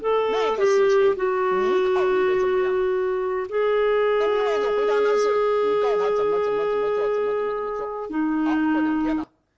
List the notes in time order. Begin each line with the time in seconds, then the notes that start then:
0.00 A4
0.57 G4
1.15 F#4
3.49 G#4
8.09 D#4